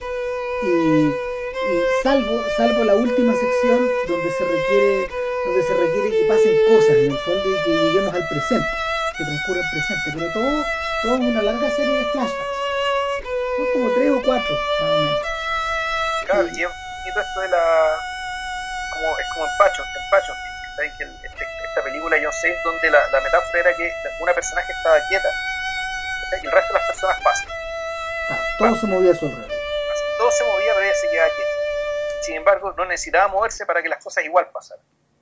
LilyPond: \new Staff \with { instrumentName = "violin" } { \time 4/4 \tempo 4 = 59 b'4. c''8 d''4 b'4 | c''4 b'4 a'4 d''4 | e''4 fis''4 e''4 d''4 | cis''4 b'4 d''4 e''4 |
fis''1~ | fis''4 e''2. | fis''2 e''8 fis''16 g''16 e''4~ | e''4 d''2. | }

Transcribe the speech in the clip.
Y, y salvo, salvo la última sección donde se requiere donde se requiere que pasen cosas en el fondo y que lleguemos al presente, que transcurra el presente, pero todo, todo es una larga serie de flashbacks. Son como tres o cuatro, más o menos. Claro, y, y todo esto de la... Como, es como en Pacho, en Pacho, que este, esta película yo sé donde la, la, metáfora era que una personaje estaba quieta y el resto de las personas pasan. Claro, todo se movía a su alrededor. Todo se movía, pero ella se quedaba quieta. Sin embargo, no necesitaba moverse para que las cosas igual pasaran